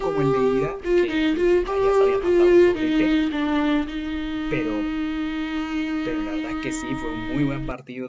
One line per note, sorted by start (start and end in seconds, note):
0.00 0.80 G4
0.84 1.08 F4
1.08 1.35 D#4
1.36 1.64 F4
1.66 2.21 G4
2.23 2.74 F4
2.74 3.30 D#4
3.31 3.86 D4
3.87 7.71 D#4